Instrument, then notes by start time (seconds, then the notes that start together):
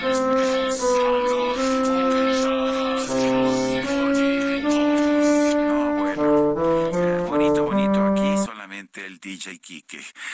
bassoon
0.01 C4
0.78 B3
1.54 C4
3.06 C3
3.83 C#4
4.62 D4
6.15 D3
6.54 E3
6.90 F3
7.29 D3
7.70 G3